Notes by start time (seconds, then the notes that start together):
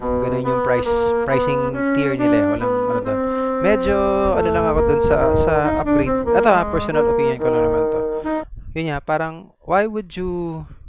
0.00 B2
0.43 B3
0.84 A#3
1.28 B3
1.72 C#4
2.17 D4
2.59 B3
3.04 C4
4.32 A3
4.74 A#3
5.18 D#3
5.63 D#4
5.84 D4
6.05 C4
6.24 A#3
6.49 G#3
6.90 A#3
7.38 D#3
8.23 D#4